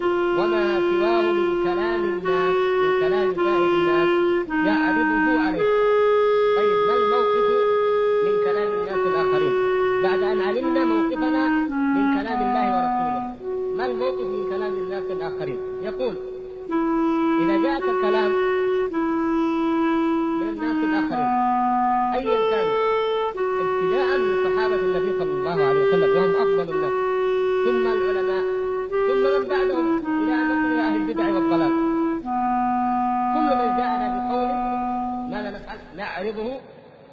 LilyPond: \new Staff \with { instrumentName = "clarinet" } { \time 4/4 \tempo 4 = 54 f'2 fis'4 f'4 | dis'4 gis'2. | fis'4. e'8 dis'8 cis'8 b4 | fis'2. e'4 |
fis'4 e'4. dis'8 b4 | a'4 fis'2 g'4 | fis'2 g'8 fis'16 e'16 dis'4 | e'4 b2. | }